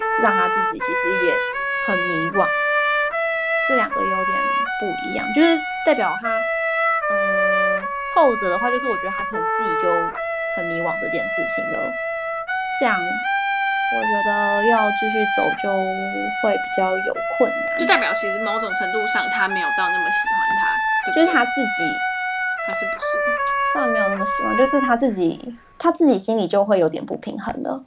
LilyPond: \new Staff \with { instrumentName = "trumpet" } { \time 4/4 \tempo 4 = 77 a'4 b'4 cis''4 d''4 | e''4 cis''4 fis''2 | e''4 d''4 cis''2 | a'4 e''2. |
fis''4 g''4 a''4 g''4 | fis''2 e''2 | fis''4 gis''4 a''4 fis''4~ | fis''4 e''8 d''8 cis''8 d''8 cis''4 | }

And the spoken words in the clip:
让他自己其实也很迷惘。这两个有点不一样，就是代表他，呃，后者的话就是我觉得他可能自己就很迷惘这件事情了，这样。我觉得要继续走就会比较有困难，就代表其实某种程度上他没有到那么喜欢他，就是他自己还是不是？虽然没有那么喜欢，就是他自己他自己心里就会有点不平衡了。